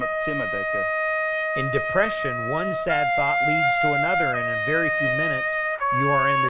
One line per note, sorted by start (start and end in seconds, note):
0.00 2.88 D#5
2.88 4.33 F5
4.33 5.77 D#5
5.79 6.49 C#5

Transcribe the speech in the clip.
Zimmerdecke. In depression, one sad thought leads to another, and in very few minutes, you are in the